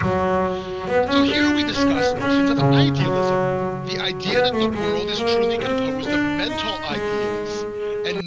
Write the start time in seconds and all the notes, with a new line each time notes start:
0.01 F#3
0.87 B3
1.07 C#4
1.30 D4
1.74 C#4
1.94 B3
2.20 C#4
2.57 C#3
2.99 F#3
4.32 B3
4.52 A3
4.74 G#3
5.17 A#3
5.61 C4
6.05 D4
6.47 D#4
6.90 G#3